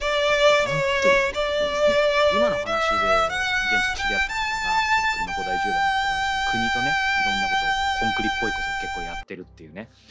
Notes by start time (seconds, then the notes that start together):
0.00 D5
0.66 C#5
1.34 D5
2.66 E5
3.29 F#5
3.97 G5
4.29 A5
5.27 G5